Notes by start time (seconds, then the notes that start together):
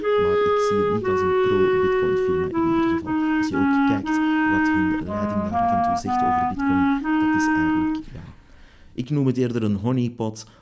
0.00 G#4
1.01 F#4
2.50 E4
3.02 D#4
3.49 C#4
4.02 D#4
5.03 G#3
5.50 A#3
6.04 B3
6.54 C#4
7.00 D#4